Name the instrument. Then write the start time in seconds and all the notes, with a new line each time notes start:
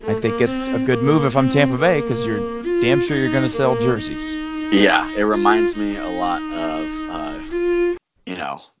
viola
0.02 A3
0.22 A#3
0.44 C4
0.90 A#3
1.33 C4
1.77 A#3
2.64 F4
3.08 D#4
3.53 A#3
3.96 D#4
5.33 F4
5.72 D#4
7.51 F4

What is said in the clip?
I think it's a good move if I'm Tampa Bay because you're damn sure you're going to sell jerseys. Yeah, it reminds me a lot of, uh, you know,